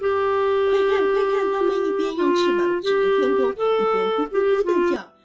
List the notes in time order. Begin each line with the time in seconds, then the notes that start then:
0.00 G4
2.15 F4
2.82 G4
3.56 A4
4.31 G4
4.63 F4